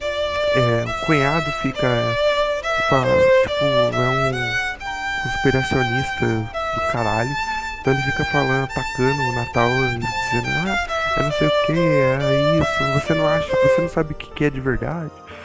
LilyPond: \new Staff \with { instrumentName = "violin" } { \time 4/4 \tempo 4 = 138 d''2 e''2 | d''2 e''4 c''4 | d''4 e''4 fis''4 g''4~ | g''2. e''4 |
a''2 g''2 | a''2 g''4 a''4 | g''8 f''8 e''4 d''4 c''4 | d''4 e''4 d''4 c''4 | }